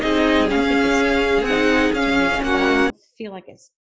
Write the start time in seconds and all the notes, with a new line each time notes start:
0.00 C4 D#4 G#4 D#5
0.49 C#4 F5
1.42 C4 F#5
1.49 D#4
1.92 C#4 F5
2.42 A#3 F#4 F#5